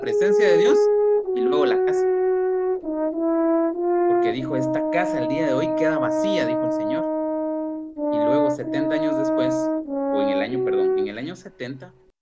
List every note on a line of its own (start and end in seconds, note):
0.00 1.24 G#4
1.24 2.80 F#4
2.82 3.12 D#4
3.12 3.73 E4
3.73 4.36 F4
4.38 7.96 D#4
7.96 8.58 D4
8.61 9.85 D#4
9.85 10.47 C#4
10.47 11.10 F#4